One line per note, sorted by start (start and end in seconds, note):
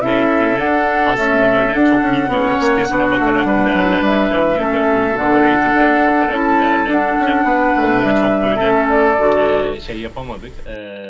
0.00 0.59 C#4
0.00 0.57 E4
0.00 2.31 A4
0.00 0.58 E5
0.58 1.16 D4
0.58 1.15 F#5
1.16 1.72 A3
1.16 1.73 C#4
1.16 1.73 E5
1.72 2.29 D4
1.72 2.02 D4
1.72 4.02 F#5
2.02 2.28 C#4
2.28 2.56 B3
2.28 2.86 C#4
2.28 2.88 C#5
2.60 2.88 A#3
2.87 3.18 B3
2.87 4.56 D4
2.87 3.46 F#4
3.19 3.44 A3
3.44 3.72 G3
3.44 4.59 B4
3.73 4.01 F#3
4.01 4.30 G3
4.01 5.16 E5
4.31 4.60 E3
4.56 5.16 A3
4.56 5.13 C#4
4.56 7.45 A4
5.14 5.73 D3
5.14 6.28 D4
5.14 6.31 F#5
5.74 6.29 D4
6.29 6.86 C#4
6.29 6.88 E4
6.29 6.88 A5
6.87 7.16 D4
6.87 8.57 D4
6.87 8.00 F#5
7.20 7.44 C#4
7.44 7.72 B3
7.44 8.55 B4
7.76 8.03 A3
8.00 8.60 G3
8.00 8.86 E5
8.55 9.18 A3
8.55 9.14 C#4
8.55 9.69 A4
8.88 9.74 D5
9.18 9.76 D3
9.18 9.75 F#4